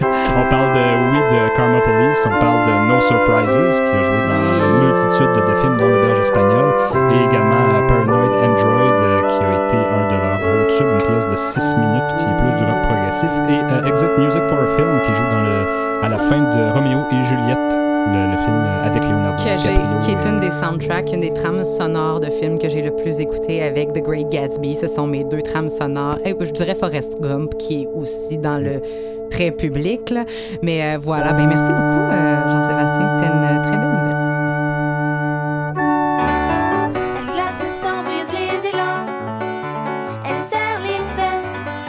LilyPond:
<<
  \new Staff \with { instrumentName = "trumpet" } { \time 4/4 \tempo 4 = 52 c''2 f''4 e''4 | d''2 c''4 d''4 | e''2 fis''2 | e''2 fis''2~ |
fis''2 e''2~ | e''1~ | e''2. fis''4~ | fis''2. a''4 | }
  \new Staff \with { instrumentName = "horn" } { \time 4/4 g'4 a'4. b'8 c''4~ | c''4 b'4 g'4 b'4~ | b'4 a'2.~ | a'1~ |
a'1~ | a'1~ | a'1~ | a'1 | }
  \new Staff \with { instrumentName = "trombone" } { \time 4/4 e'2 f'4 g'4 | a'4 g'8 f'8 e'4 d'4~ | d'4 cis'4 d'2 | cis'2 d'2~ |
d'2 cis'2~ | cis'1~ | cis'2. d'4~ | d'2. fis'4 | }
  \new Staff \with { instrumentName = "tuba" } { \time 4/4 c'4 a4 d'4 c'4 | f4 g4 c4 g4~ | g4 a4 d8 e8 fis8 d8 | a2 d'2 |
d2 a2~ | a1~ | a2. d4~ | d2. d'4 | }
>>